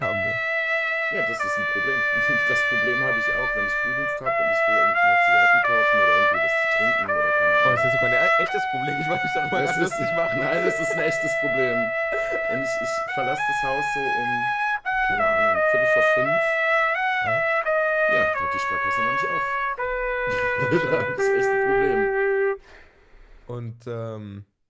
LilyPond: \new Staff \with { instrumentName = "trumpet" } { \time 4/4 \tempo 4 = 85 e''2 d''2~ | d''2 e''4 f''4 | d''4 e''4 d''4 e''4 | fis''2 e''2~ |
e''2~ e''8 fis''8 gis''4~ | gis''4 fis''8 e''8 dis''4 e''4 | fis''8 e''8 dis''4 cis''2 | b'2 g'2 | }